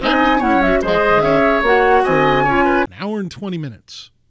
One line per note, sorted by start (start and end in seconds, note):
0.00 0.41 C4
0.00 0.40 D#4
0.00 0.38 D#5
0.00 0.41 G#5
0.38 0.82 C#4
0.38 0.60 E4
0.38 0.79 C#5
0.38 0.61 F#5
0.61 0.82 F#4
0.61 0.82 E5
0.81 1.21 G#3
0.81 1.64 G#4
0.81 1.22 C5
0.81 1.21 D#5
1.21 1.62 C#4
1.21 2.03 C#5
1.21 1.62 E5
1.62 2.03 A#3
1.62 2.46 F#4
1.62 2.04 F#5
2.03 2.45 C4
2.03 2.44 D#5
2.03 2.85 G#5
2.44 2.86 C#4
2.44 2.86 F4
2.44 2.64 C#5
2.64 2.85 B4